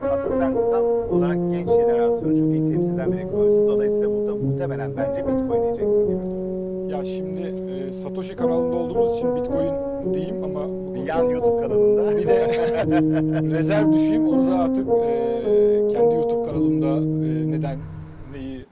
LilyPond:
\new Staff \with { instrumentName = "tuba" } { \time 4/4 \tempo 4 = 109 cis'8 c'8 ais4 f4 ais4 | dis4 f8 fis8 gis2 | cis4 cis'8 c'8 ais8 gis8 fis4~ | fis2.~ fis16 b8.~ |
b16 ais8 b8 cis'4 fis4.~ fis16~ | fis16 b8 ais8 gis4 ais4 dis8.~ | dis4 dis'4 c'4 ais4 | gis4 ais4 dis2 | }